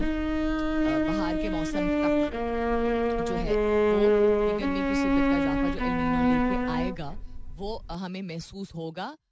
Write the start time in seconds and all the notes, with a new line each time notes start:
0.00 D#4
1.72 D4
2.32 A#3
3.46 G#3
4.60 C#4
5.78 B3